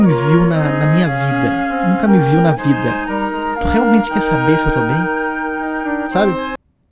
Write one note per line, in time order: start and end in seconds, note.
0.00 0.51 A#3
0.00 0.53 F4
0.00 0.50 A#4
0.00 0.54 C#5
0.51 1.02 C4
0.51 1.04 D#4
0.51 2.06 G#4
0.51 1.04 D#5
1.05 2.56 C#4
1.05 1.68 C#4
1.05 2.05 F5
1.68 2.06 C4
2.05 2.57 A#3
2.05 2.57 A#4
2.05 2.55 G5
2.55 3.07 G#3
2.55 3.57 D#4
2.55 3.07 C5
2.55 3.06 G#5
3.06 3.31 G3
3.06 6.10 A#4
3.06 3.55 A#5
3.31 3.56 G#3
3.55 4.07 A#3
3.55 4.06 D4
3.55 4.06 F5
4.06 5.58 D#3
4.06 6.55 D#4
4.06 6.35 G5
5.58 5.83 D#4
5.83 6.08 D4
6.10 6.55 C4
6.10 6.55 C5
6.35 6.55 G#5